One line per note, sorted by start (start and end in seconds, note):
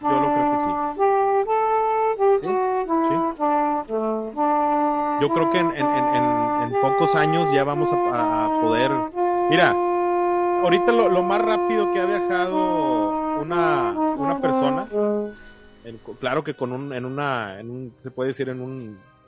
0.01 0.96 D4
0.96 1.44 G4
1.44 2.15 A4
2.15 2.39 G4
2.42 2.85 F#4
2.85 3.33 E4
3.36 3.84 D4
3.85 4.33 A3
4.33 5.25 D4
5.25 5.73 E4
5.76 6.69 D4
6.69 7.65 G4
7.71 8.13 F4
8.13 9.09 D#4
9.11 12.47 F4
12.48 13.44 D#4
13.45 13.92 F4
13.92 14.15 D#4
14.15 14.38 C#4
14.38 14.86 C4
14.86 15.34 G#3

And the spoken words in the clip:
Yo lo creo que sí. ¿Sí? Sí. Yo creo que en, en, en, en pocos años ya vamos a, a poder. Mira, ahorita lo, lo, más rápido que ha viajado una, una persona, claro que con un, en una, en un, se puede decir en un,